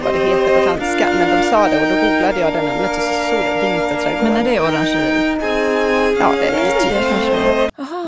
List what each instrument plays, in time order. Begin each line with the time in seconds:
0.00 cello C4, horn G4, violin C5 D#5
0.78 cello D4, horn F4, violin A#4 F5
1.52 cello D#4, horn D#4, violin G5
2.30 cello A#3, horn D4, violin F5
4.58 horn D#4, cello D#4, violin G5
5.39 cello C4, violin G#4 G#5
6.13 cello C#4, horn C#4, violin F5
6.53 violin A#4
6.91 cello A3, horn C4, violin C5
7.33 violin D#5